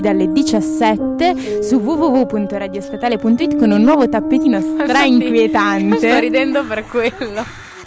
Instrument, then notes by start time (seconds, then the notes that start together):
tuba
0.00 D#4
0.98 C4
1.44 G#3
1.94 C#4
3.37 D4
4.20 D#4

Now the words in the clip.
dalle 17 su www.radiostatale.it con un nuovo tappetino stra Infatti, inquietante. Sto ridendo per quello.